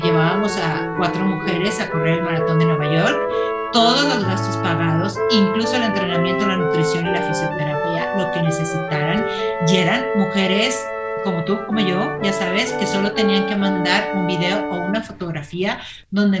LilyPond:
<<
  \new Staff \with { instrumentName = "trumpet" } { \time 4/4 \tempo 4 = 128 cis''2 b'2~ | b'4 cis''4 d''4 cis''4 | b'4 a'2 c''4 | d''4 e''4 fis''4 g''4 |
a''2 g''4 fis''4 | e''1~ | e''4 d''4 e''4 fis''4 | g''4 fis''2. | }
  \new Staff \with { instrumentName = "horn" } { \time 4/4 a'2. gis'8 a'8 | b'4. a'8 b'4. a'8~ | a'8 gis'8 e'2 a'4~ | a'8 g'4. a'4 ais'8 c''8 |
d''2~ d''8 cis''8 d''4 | cis''1~ | cis''4 a'2.~ | a'1 | }
  \new Staff \with { instrumentName = "trombone" } { \time 4/4 e'4 fis'2. | e'2 fis'8 e'4.~ | e'8 d'8 cis'2 e'4 | d'4 c'2 d'4~ |
d'8 a'8 fis'4 g'4 a'4~ | a'1~ | a'8 g'8 fis'4 e'4 d'4 | cis'4 d'2. | }
  \new Staff \with { instrumentName = "tuba" } { \time 4/4 a8 gis8 fis8 e8 dis4 e8 fis8 | gis8 e8 a4. gis8 a4 | e4 a,2 a4 | b4 c'4 a4 g4 |
fis4 b4 e4 fis8 g8 | a1~ | a4 d4 cis'4 b4 | a4 d'2. | }
>>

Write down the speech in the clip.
llevábamos a cuatro mujeres a correr el maratón de Nueva York todos los gastos pagados, incluso el entrenamiento, la nutrición y la fisioterapia, lo que necesitaran, y eran mujeres como tú, como yo, ya sabes, que solo tenían que mandar un video o una fotografía donde